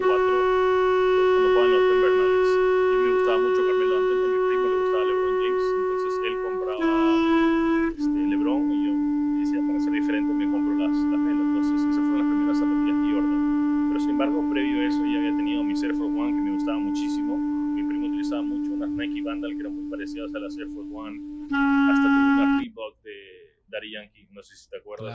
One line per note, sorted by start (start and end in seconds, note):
0.00 6.78 F#4
6.78 7.91 E4
7.95 21.50 D4
21.50 22.63 C#4